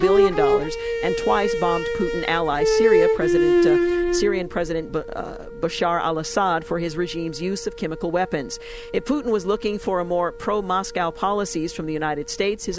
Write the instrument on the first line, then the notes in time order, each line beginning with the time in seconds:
viola
0.00 G4
0.33 G#4
0.62 A#4
2.55 A4
3.19 F4
4.46 A#4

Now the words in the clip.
billion and twice bombed Putin ally Syria. President uh, Syrian President B- uh, Bashar al Assad for his regime's use of chemical weapons. If Putin was looking for a more pro Moscow policies from the United States, his